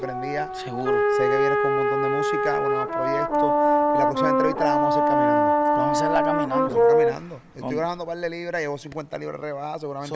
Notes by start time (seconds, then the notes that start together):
0.00 F#4
0.85 G#4
2.88 E4
3.30 D4
4.13 C4
4.57 D4
6.48 C4
6.71 A#3